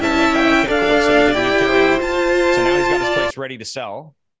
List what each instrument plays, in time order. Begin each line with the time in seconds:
0.00 cello C#4, viola E4, violin E5 A5
0.34 violin G5
0.67 cello D4, viola A4, violin D5 F5
1.33 cello E4, viola G4, violin G5
1.66 violin C5
1.97 viola F4, cello F4, violin A5
3.01 violin D5